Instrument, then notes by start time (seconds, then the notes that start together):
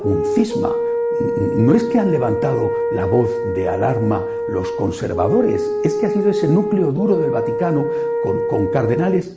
horn
0.00 G#4
0.49 A#4
5.09 G#4
6.95 A#4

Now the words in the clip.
un cisma. No es que han levantado la voz de alarma los conservadores, es que ha sido ese núcleo duro del Vaticano con, cardenales